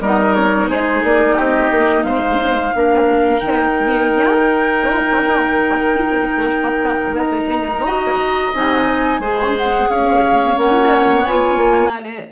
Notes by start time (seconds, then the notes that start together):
0.00 G3 D#4 A#4 D#5
0.34 C#5
0.69 G#3 G#4 C5
1.03 A#3 D5
1.35 C4 G4 D#5
1.70 A#3
2.03 G#3 C5 F5
2.74 A#3 D4 A#4
3.39 D#3 D#4 G5
7.14 D#4 A#5
7.85 F#4 D#5
8.53 C4 D#4 G#5
9.19 G#3 G#4 C5
9.57 F#5
9.89 C#4 C#5 F5
10.56 A#3 C#4 F#5
11.24 B3 F4 G#5
11.56 A#3